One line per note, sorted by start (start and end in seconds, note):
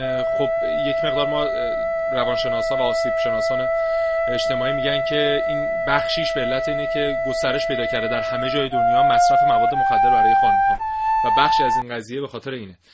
0.00 8.68 E5
8.70 9.71 F5
9.71 10.76 G5
10.78 11.82 A5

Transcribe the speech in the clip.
خب یک مقدار ما روانشناسا و آسیب شناسان اجتماعی میگن که این بخشیش به علت اینه که گسترش پیدا کرده در همه جای دنیا مصرف مواد مخدر برای خانم ها و بخشی از این قضیه به خاطر اینه.